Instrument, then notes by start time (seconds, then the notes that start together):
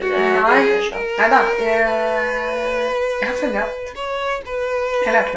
violin
0.01 F#4
0.45 G#4
0.92 A#4
1.84 B4
3.95 C#5
4.45 B4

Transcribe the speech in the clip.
de det Nei. Nei da. Jeg, jeg har funnet at jeg lærte